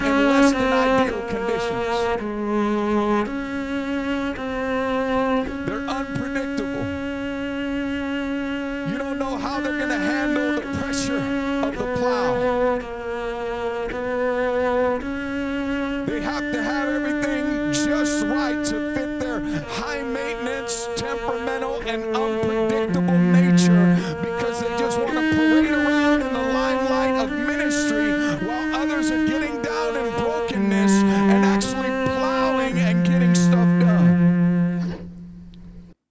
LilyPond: \new Staff \with { instrumentName = "cello" } { \time 4/4 \tempo 4 = 55 cis'8 c'8 ais4 gis4 cis'4 | c'4 cis'2.~ | cis'8. d'4 cis'4 b4 ais16~ | ais8. b4 cis'4 d'4~ d'16~ |
d'2 ais2 | a4 f4 ais4 dis'8 d'8 | c'4 d'4 dis'4 ais4 | g4 c'4 f2 | }